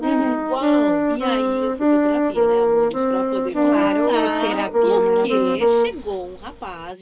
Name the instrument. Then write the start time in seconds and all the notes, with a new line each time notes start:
bassoon
0.00 D#4
0.60 D4
1.18 C4
1.78 D4
2.34 A#3
2.92 C4
3.54 D4
4.11 D#4
4.72 A#3
5.28 C4
5.59 A#3